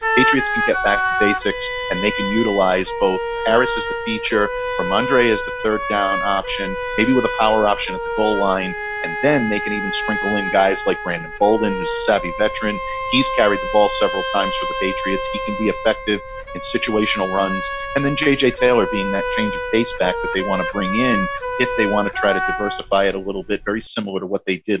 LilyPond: \new Staff \with { instrumentName = "oboe" } { \time 4/4 \tempo 4 = 84 a'8 gis'8 fis'4 b'2 | ais'2 b'2 | cis''4 b'2 ais'4 | gis'1 |
ais'4 c''2.~ | c''2. cis''4~ | cis''2 b'2 | ais'8 c''8 cis''4 b'4 fis'4 | }